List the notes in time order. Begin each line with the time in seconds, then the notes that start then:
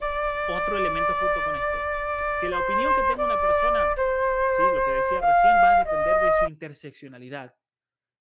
0.00 D5
2.52 C5
3.17 D5
3.96 C5
5.20 F5
5.84 D#5